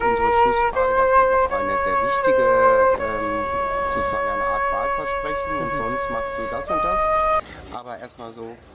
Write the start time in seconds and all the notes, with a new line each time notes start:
0.00 A#4
0.74 C5
1.49 C#5
2.22 C5
2.98 C#5
6.66 D#5